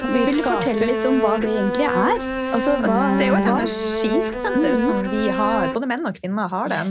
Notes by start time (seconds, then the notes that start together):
0.00 C4
0.33 A#3
0.69 A3
1.44 B3
2.16 C4
2.83 G3
3.60 A3
4.33 B3
5.05 C4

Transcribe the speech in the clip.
Vi Vil du skaper- fortelle litt om hva det egentlig er? Altså, hva, Altså, det er jo et hva? energisenter Mhm. som vi har. Både menn og kvinner har det, Yes.